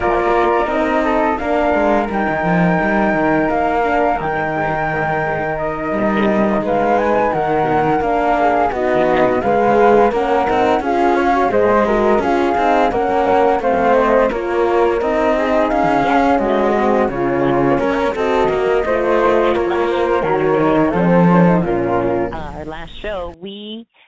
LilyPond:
<<
  \new Staff \with { instrumentName = "flute" } { \time 4/4 \tempo 4 = 86 d''4 dis''4 f''4 g''4~ | g''4 f''4 g''2 | dis''4. f''8 gis''8 fis''4 f''8~ | f''8 dis''4 f''4 fis''4 f''8~ |
f''8 dis''4 f''4 fis''4 f''8 | dis''8 cis''4 dis''4 f''4 dis''8~ | dis''8 cis''4. dis''2 | cis''8 c''8 cis''4 c''4 ais'4 | }
  \new Staff \with { instrumentName = "flute" } { \time 4/4 ais'4. a'8 ais'2~ | ais'1~ | ais'4. b'4 ais'4. | gis'8 fis'4 b'4 ais'4 gis'8 |
cis''8 c''8 ais'8 gis'4 ais'4 c''8~ | c''8 ais'4. gis'4. fis'8~ | fis'8 f'4 ais'8 a'8 ais'8 c''4 | ais'2 a'4 f'4 | }
  \new Staff \with { instrumentName = "horn" } { \time 4/4 f'4 dis'4 d'4 dis'4~ | dis'4. d'8 dis'2~ | dis'2.~ dis'8 d'8~ | d'8 dis'4 gis'4 cis'8 dis'8 f'8~ |
f'16 fis'16 gis'8 fis'8 f'8 dis'8 cis'4 c'8~ | c'8 f'4 dis'4. cis'4 | c'8 cis'4. fis'4 f'4~ | f'4 fis'8 dis'8 c'8 cis'16 dis'16 cis'4 | }
  \new Staff \with { instrumentName = "cello" } { \time 4/4 ais4 c'4 ais8 gis8 g16 dis16 f8 | g8 dis8 ais4 dis2~ | dis8 g4 gis4 dis4 ais8~ | ais8 b4 gis4 ais8 c'8 cis'8~ |
cis'8 gis4 cis'8 c'8 ais4 a8~ | a8 ais4 c'4 cis'4 gis8~ | gis8 cis4 cis'8 c'8 ais8 a4 | ais4 dis4 f4 ais,4 | }
>>